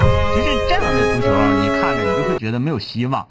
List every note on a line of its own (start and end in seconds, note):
0.00 0.79 G#3
0.00 2.20 G#4
0.00 0.78 C5
0.00 0.79 D#5
0.79 1.19 C4
0.79 1.19 D#5
0.79 1.20 G#5
1.19 1.97 C#4
1.19 2.01 C#5
1.19 2.38 E5
1.97 2.37 G#3
1.97 2.38 B4
2.20 2.38 F#4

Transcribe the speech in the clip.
就是这样的足球啊，你看着你就会觉得没有希望。